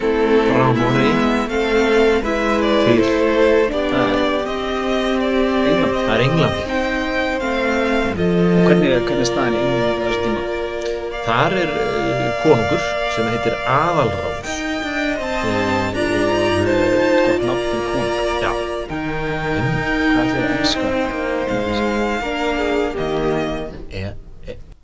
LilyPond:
<<
  \new Staff \with { instrumentName = "violin" } { \time 4/4 \tempo 4 = 81 a'4 e''4 f''4 e''8 d''8 | c''4 d''4 dis''4 d''4 | dis''4 g''4 f''4 dis''4 | d''2. f''4~ |
f''2.~ f''8 g''8~ | g''8 a''4 ais''4 a''4 ais''8~ | ais''4. g''2~ g''8~ | g''4 f''2 dis''4 | }
  \new Staff \with { instrumentName = "violin" } { \time 4/4 e'2 a'4 b'4 | a'4 g'2.~ | g'4 c''2 a'4 | ais'2. d''4~ |
d''2.~ d''8 dis''8~ | dis''4. d''4 c''4 d''8~ | d''4. ais'2~ ais'8 | c''2 ais'8 gis'8 g'4 | }
  \new Staff \with { instrumentName = "viola" } { \time 4/4 c'4 b4 c'4 e'4~ | e'4 d'4 c'2~ | c'4 dis'4 c'4 f'4~ | f'2. ais'4~ |
ais'1~ | ais'8 c''4 f'2~ f'8~ | f'4. dis'2~ dis'8~ | dis'2 d'4 ais4 | }
  \new Staff \with { instrumentName = "cello" } { \time 4/4 a4 gis4 a4 gis4 | a4 b4 c'2~ | c'2 a4 f4 | ais1~ |
ais2.~ ais8 dis'8 | d'8 c'4 d'8 dis'4. ais8~ | ais4. dis4 dis'4 d'8 | c'8 ais8 gis4 ais4 dis4 | }
>>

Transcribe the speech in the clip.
frá Noregi til það er England. það er Englandi Já. Og hvernig, er- hvernig er staðan í Englandi á þessum tíma? þar er uh, konungur sem heitir Aðalráður uh, og uh, Gott nafn fyrir konung. já, einmitt Hvað ætli enska nafni sé? e,